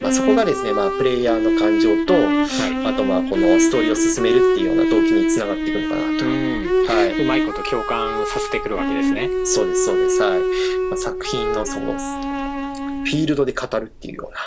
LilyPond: \new Staff \with { instrumentName = "viola" } { \time 4/4 \tempo 4 = 144 c'4 g'2 e'4~ | e'4 d'4 c'2 | e'4 dis'8 e'8 fis'4 e'4~ | e'4 dis'2. |
fis'8 f'8 dis'4 gis'2~ | gis'4 cis'4 fis'2~ | fis'2. gis'4 | cis'1 | }